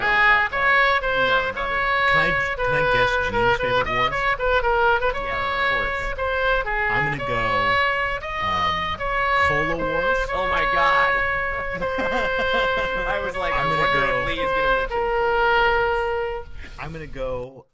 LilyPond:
\new Staff \with { instrumentName = "oboe" } { \time 4/4 \tempo 4 = 117 gis'4 cis''4 c''4 cis''4~ | cis''4 b'4. ais'8 b'8 dis''8 | cis''8 b'8 ais'8. b'16 cis''2 | c''4 gis'4 cis''2 |
dis''4. cis''4. c''4 | cis''2. c''4~ | c''2 cis''2 | c''4 ais'2. | }